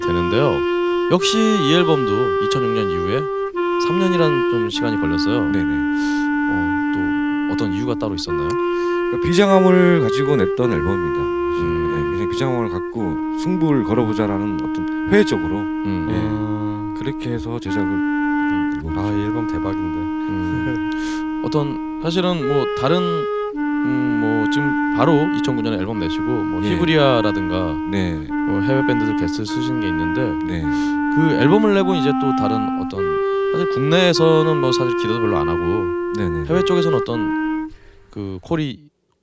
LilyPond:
\new Staff \with { instrumentName = "clarinet" } { \time 4/4 \tempo 4 = 51 f'4 g'2 f'4 | d'2. f'4 | g'4 f'2 dis'4~ | dis'2. d'4 |
dis'2. gis'4 | d'2 dis'2 | d'4 dis'4 d'4 c'4 | g'4 f'2 g'8 dis'8 | }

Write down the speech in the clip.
되는데요. 역시 이 앨범도 2006년 이후에 3년이란 좀 시간이 걸렸어요. 네네. 어, 또 어떤 이유가 따로 있었나요? 그러니까 비장함을 가지고 냈던 앨범입니다. 사실 음. 예, 굉장히 비장함을 갖고 승부를 걸어보자라는 어떤 회적으로 음, 예. 음. 그렇게 해서 제작을 한 앨범이죠. 아, 이 앨범 대박인데. 음. 어떤 사실은 뭐 다른 음, 뭐 지금 바로 2009년에 앨범 내시고 뭐 예. 히브리아라든가 네, 뭐 해외 밴드들 게스트 쓰시는 게 있는데 네, 그 앨범을 내고 이제 또 다른 어떤 사실 국내에서는 뭐 사실 기대도 별로 안 하고 네, 네. 해외 쪽에서는 어떤 그 콜이